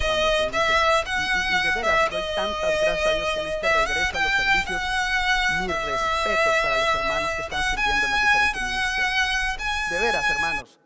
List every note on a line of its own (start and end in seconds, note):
0.00 0.49 D#5
0.53 1.04 E5
1.05 1.82 F#5
1.82 2.08 E5
2.11 3.62 D#5
3.62 3.86 E5
3.86 4.11 F#5
4.14 4.65 G5
4.66 5.68 F#5
5.68 7.49 E5
7.51 7.76 F#5
7.76 8.53 G#5
8.53 9.57 F#5
9.58 10.62 G#5